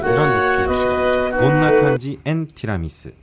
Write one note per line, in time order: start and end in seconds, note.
0.00 0.68 A#3
0.00 1.30 F#4
0.00 0.68 C#5
0.00 0.66 F#5
0.66 1.66 B3
0.66 1.30 B4
0.66 1.32 D#5
1.30 1.96 D#4
1.30 1.95 F#4
1.30 1.96 B4
1.66 1.96 A3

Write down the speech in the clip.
이런 느낌 시간이죠. こんな感じ and 티라미스.